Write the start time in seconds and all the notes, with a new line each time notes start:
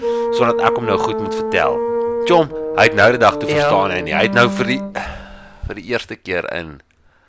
0.00 A#3
0.80 A3
1.60 A#3
2.47 D#3
3.27 D3
4.09 G3